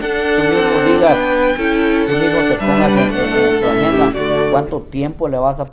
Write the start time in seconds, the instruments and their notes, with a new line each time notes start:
0.00 cello D4, viola D4, violin A4 F#5
0.53 cello C4
1.03 cello B3, violin B4 G5
1.57 cello C#4, viola E4, violin A4
2.05 viola D4, cello D4, violin F#5
2.59 cello G3, violin B4 E5
2.88 violin F#5
2.96 violin G5
3.09 cello A3, violin A4 F#5
3.61 cello A2, viola C#4, violin E5
3.90 violin G4
4.13 cello D3, viola A3, violin F#4 D5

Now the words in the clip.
tú mismo digas, tú mismo te pongas en, tu agenda cuánto tiempo le vas a